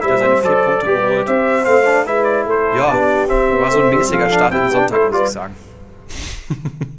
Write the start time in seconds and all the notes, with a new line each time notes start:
0.00 G3 E4 C5 E5
0.22 C4
0.42 F#3 A4 D5
0.85 G3 G4 B4
1.26 C4 C5 E5
1.63 A3 C4 F5
1.85 D4
2.06 G#3 E4 B4 E5
2.23 D5
2.45 A3 A4 C5
2.86 B3 D4 G4 D5
3.27 C4 E5
3.50 B3
3.69 A3 C5
3.91 G3
4.08 F3 A4 F5
4.30 D4
4.49 C4 E4 G4 G5
4.69 B3 D4
4.90 A3 E4 A4 C5
5.09 G3 F4 B4 D5